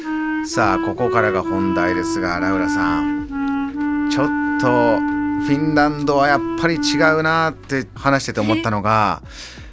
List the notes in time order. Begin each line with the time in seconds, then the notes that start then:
0.00 D#4
0.50 E4
0.94 F#4
1.40 E4
2.34 D4
3.26 C#4
3.71 D4
6.25 E4
6.70 D4